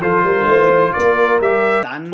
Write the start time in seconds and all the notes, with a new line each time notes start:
0.00 F3 F4 A4 C5
0.23 G3 A#4
0.45 A3 C5
0.92 A#3 A#4 D5
1.40 G3 G4 E5